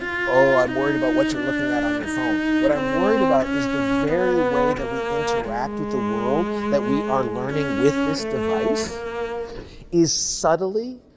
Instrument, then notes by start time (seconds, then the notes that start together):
cello
0.00 F4
0.67 D#4
1.34 D4
2.04 D#4
2.73 C4
3.41 C#4
4.08 B3
4.77 A#3
5.44 G#3
7.50 C#4
8.18 A3
8.86 A#3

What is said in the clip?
oh, I'm worried about what you're looking at on your phone. What I'm worried about is the very way that we interact with the world that we are learning with this device is subtly